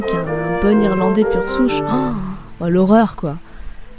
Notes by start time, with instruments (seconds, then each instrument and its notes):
0.00 tuba A3, trombone C4, horn C5, trumpet D#5
0.25 tuba A#3, trombone A#3, horn F4, trumpet D5
0.71 tuba E3, horn G4, trumpet C5
0.96 tuba F#3, trombone A3, horn A4
1.21 tuba G3, trombone A#3, trumpet A#4
1.45 trombone C4, horn G4
1.67 tuba D3, trombone D4, trumpet A4
1.90 horn F#4